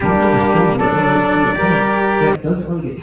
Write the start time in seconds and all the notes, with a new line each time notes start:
0.00 G3 A#3 D4 G4
0.76 F#3 D4 A4 D5
1.55 G3 G4 A#4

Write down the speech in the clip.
These are the things that are in his two year plan that doesn't really get